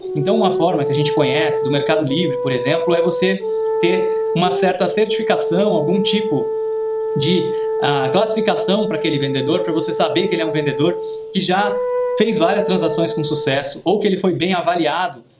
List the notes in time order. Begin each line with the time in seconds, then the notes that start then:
0.00 F#4
0.67 A4
2.07 B4
3.39 A4
4.41 G4
4.78 A4
11.58 B4
12.25 A4